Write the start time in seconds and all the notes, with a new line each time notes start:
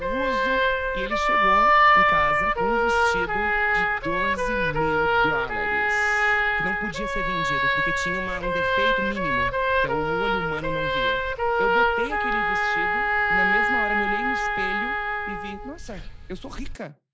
0.00 C5
1.09 D5
2.55 A#4
3.27 G#4
4.02 C#5
4.36 B4
4.74 A#4
5.48 G#4
6.94 C#5
8.41 C5
9.15 C#5
9.52 C5
9.88 A#4
10.62 C5
11.37 A#4
12.09 G#4